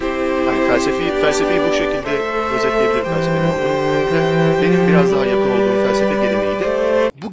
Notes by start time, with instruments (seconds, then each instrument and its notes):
0.00 cello C4, viola E4, violin G4 C5
0.99 cello B3, viola D4, violin D5
2.02 cello A3, viola A4, violin C5 E5
3.04 cello E3, viola G4, violin G5
3.56 cello D3
4.09 cello E3
4.58 cello F3
5.07 cello G3, violin B4 D5
6.61 cello A3, violin C5